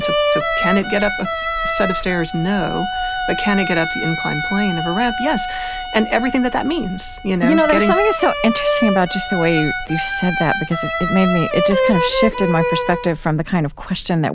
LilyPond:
\new Staff \with { instrumentName = "violin" } { \time 4/4 \tempo 4 = 146 d''4 e''4 fis''4 e''4~ | e''4 fis''2.~ | fis''1~ | fis''1~ |
fis''2 e''2 | d''2 fis''2 | g''2 e''2 | d''8 c''8 b'8 c''8 b'2 | }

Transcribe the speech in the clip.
So so can it get up a set of stairs? No. But can it get up the inclined plane of a ramp? Yes. And everything that that means, you know. You know, there's getting... something that's so interesting about just the way you, you said that because it, it made me, it just kind of shifted my perspective from the kind of question that